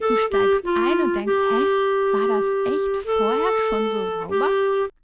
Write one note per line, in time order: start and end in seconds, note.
0.01 0.30 A4
0.30 0.60 G4
0.63 1.24 F4
1.24 3.04 G4
3.04 4.27 A4
4.29 4.90 G4